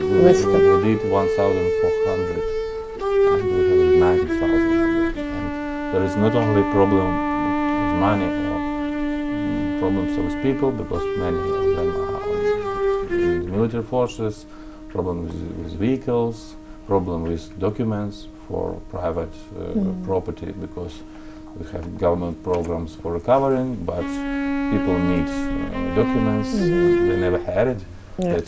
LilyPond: \new Staff \with { instrumentName = "viola" } { \time 4/4 \tempo 4 = 70 fis'8 g'8 a'2~ a'8 g'8 | fis'4 e'4 d'2~ | d'1~ | d'8. g'4. gis'8 g'8 f'8 dis'16~ |
dis'1~ | dis'1~ | dis'1 | cis'2 c'4 f'4 | }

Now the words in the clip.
we, We're ma- still- we did 1,400 and we have 9,000 of them. And there is not only problem with money or mm, problems with people because many of them are in the military forces, problem with, with vehicles, problem with documents for private uh, Mm. property because we have government programs for recovering, but people need uh, documents Mhm. and they never had it. Yeah. They're